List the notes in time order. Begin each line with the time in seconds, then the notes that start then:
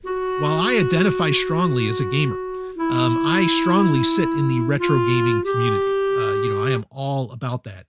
0.03 F#4
2.76 E4
4.78 F4
5.44 G4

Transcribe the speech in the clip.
while I identify strongly as a gamer, um, I strongly sit in the retro gaming community. Uh, you know, I am all about that.